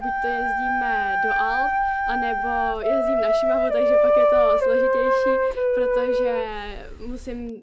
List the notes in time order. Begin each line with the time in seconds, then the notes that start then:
0.00 G5
2.81 E5
3.69 D5
4.60 C5
5.55 B4